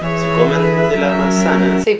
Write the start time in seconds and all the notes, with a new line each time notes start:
0.00 E3 G#4 C#5 E5
0.47 B4
0.93 F#3 C#4 A#4